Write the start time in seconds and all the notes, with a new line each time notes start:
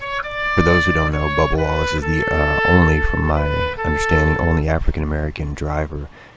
0.00 C#5
0.23 D5
1.12 C#5
1.57 B4
2.01 A4
3.35 B4
3.77 A4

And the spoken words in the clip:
for those who don't know, Bubba Wallace is the uh, only, from my understanding, only African American driver